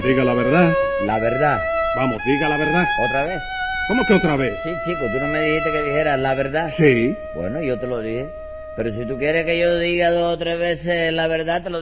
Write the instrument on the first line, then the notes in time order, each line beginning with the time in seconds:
violin
0.00 C#5
1.11 E5
2.18 G#5
3.26 F#5
4.37 E5
6.55 D#5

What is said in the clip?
Diga la verdad. La verdad. Vamos, diga la verdad. ¿Otra vez? ¿Cómo que otra vez? Sí, chico, tú no me dijiste que dijeras la verdad. Sí. Bueno, yo te lo dije. Pero si tú quieres que yo diga dos o tres veces la verdad, te lo